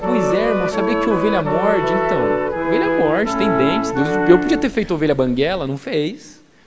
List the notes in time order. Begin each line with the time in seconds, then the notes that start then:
0.00 F#3 F#4 A4 D5
0.34 G#3 B4
0.69 A3 E4 C#5
1.07 G#3 B4
1.42 F#3 F#4 A4 D5
1.78 E3 E5
2.15 D3 B4
2.50 E3 E4 G#4
3.22 A2 C#4 E4 A4
3.92 D3 D4 F#4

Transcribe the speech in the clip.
Pois é, irmão, sabia que ovelha morde? Então, ovelha morde, tem dentes. Deus, eu podia ter feito ovelha banguela, não fez.